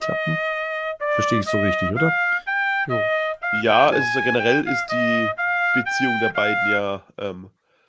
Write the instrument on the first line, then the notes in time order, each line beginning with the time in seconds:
trumpet
0.00 D#5
1.00 D5
1.45 D#5
1.95 F5
2.45 G5
2.89 D#5
3.41 F5
3.66 G5
3.90 G#5
4.38 G5
4.65 F5
4.88 D#5
5.37 F5
5.85 G5
6.34 F5